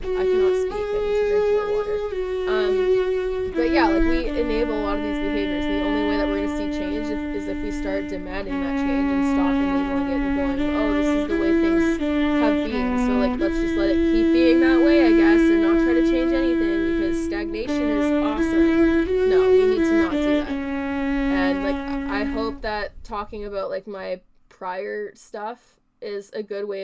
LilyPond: \new Staff \with { instrumentName = "viola" } { \time 4/4 \tempo 4 = 85 fis'4 gis'2 fis'4~ | fis'4 e'4 d'2~ | d'1 | cis'2. d'4 |
e'4 d'4 b4 e'4~ | e'1~ | e'4 d'4 e'4 fis'4 | e'8 d'8 cis'2. | }